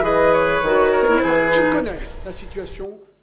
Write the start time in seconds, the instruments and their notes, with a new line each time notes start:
0.00 bassoon E3, clarinet G#4, oboe B4, flute D#5
0.33 flute C#5
0.62 bassoon D#3, clarinet F#4
0.92 oboe A#4
1.07 clarinet E4
1.23 bassoon E3, oboe G#4, flute B4
1.53 clarinet D#4